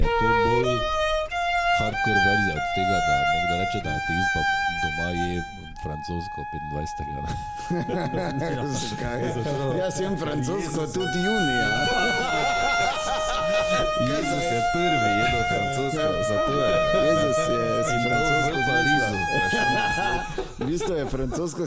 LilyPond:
\new Staff \with { instrumentName = "violin" } { \time 4/4 \tempo 4 = 94 ais'4 dis''4 f''4 g''4 | f''2 g''2~ | g''4 gis''2.~ | gis''1~ |
gis''4~ gis''16 fis''2 f''8.~ | f''16 dis''2 f''4.~ f''16~ | f''4 dis''2. | f''4 g''4 gis''2 | }